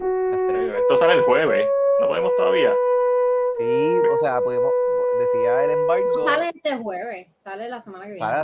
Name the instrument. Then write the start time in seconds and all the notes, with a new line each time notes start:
horn
0.00 F#4
0.72 B4
1.44 C#5
2.14 B4
3.55 A#4
4.28 B4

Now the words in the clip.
las eh, tres. esto sale el jueves. No podemos todavía. Sí, o sea, podemos, decía el embargo. No sale este jueves, sale la semana que viene.